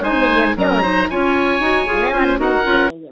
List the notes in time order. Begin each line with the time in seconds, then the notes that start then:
0.00 G#3 D#4 C5 G#5
0.56 F#3 C#4 A#4 A#5
0.82 D#4 C5
1.09 C#4 F4 C#5 G#5
1.59 D#4 F#4
1.86 F4 G#4
2.12 C#4 F4 C5
2.37 D#4 F#4 A#4 F#5
2.63 C#4 F4